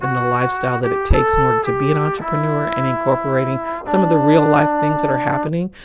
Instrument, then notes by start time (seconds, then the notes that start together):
trombone
0.01 F#4
0.83 G4
1.13 A4
1.64 G4
2.20 E4
3.86 D4